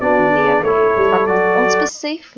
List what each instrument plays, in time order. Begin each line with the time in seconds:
0.00 tuba B3, trombone D4, horn F#4, trumpet D5
0.32 horn G#4
0.62 tuba A3, trombone E4, horn A4, trumpet C#5
0.96 tuba G3
1.26 tuba F#3, trombone F#4, trumpet D5